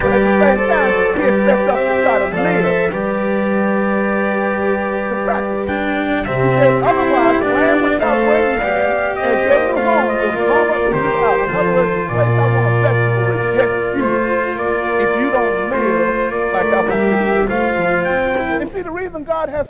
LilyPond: <<
  \new Staff \with { instrumentName = "trumpet" } { \time 4/4 \tempo 4 = 103 d''2. e''4 | f''8 e''8 d''2.~ | d''4.~ d''16 g''4 e''4 c''16~ | c''8. d''4 f''2 dis''16~ |
dis''8. f''8 dis''8 d''4 c''4~ c''16~ | c''8. d''2.~ d''16 | c''4 d''2 c''4 | d''4 e''4 f''4 g''4 | }
  \new Staff \with { instrumentName = "horn" } { \time 4/4 b'4 c''4 b'4 c''4 | d''8 c''8 b'2.~ | b'2~ b'8. g'4~ g'16~ | g'4.~ g'16 c''4 d''4 c''16~ |
c''4.~ c''16 ais'2 a'16~ | a'8. ais'2.~ ais'16 | c''4 ais'2 c''4 | ais'2 c''4.~ c''16 ais'16 | }
  \new Staff \with { instrumentName = "cello" } { \time 4/4 g'4 a'4 g'2 | a'4 g'2.~ | g'4.~ g'16 d'4 c'4 e'16~ | e'8. d'4 a'4 g'4~ g'16~ |
g'8. f'2 g'4 f'16~ | f'1~ | f'1~ | f'4 g'4 f'4. e'8 | }
  \new Staff \with { instrumentName = "double bass" } { \time 4/4 g4. fis8 g4 c'4 | f4 g2.~ | g2~ g8. c4 c'16~ | c'8. b4 a4 b4 c'16~ |
c'16 ais8 a4 ais4 dis4 f16~ | f8. ais,2~ ais,16 ais4 | a4 ais2 a4 | ais8 a8 g4 a8 f8 c'4 | }
>>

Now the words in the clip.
but at the same time, He expects us to try to live, to practice it. He says, otherwise, the land which I bring you in as your new home will vomit you out. In other words, the place I want to bless you will reject you if you don't live like I want you to live. And see, the reason God has